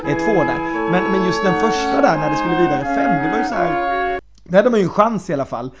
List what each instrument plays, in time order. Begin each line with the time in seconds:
0.00 bassoon E3, clarinet E4, oboe G#4, flute G#5
0.72 bassoon A3, oboe C#5
1.40 clarinet D#4, flute F#5
1.73 clarinet C#4
2.10 bassoon G#3, clarinet D#4, oboe C5, flute G#5
2.46 flute F#5
2.80 bassoon C#4, clarinet C#4, oboe G#4, flute F5
3.16 clarinet D#4, flute F#5
3.48 bassoon C#3, clarinet F4, oboe C#5, flute F5
3.87 clarinet F#4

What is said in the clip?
är två där. Men, men just den första där när det skulle vidare fem, det var ju så här det hade man ju en chans i alla fall.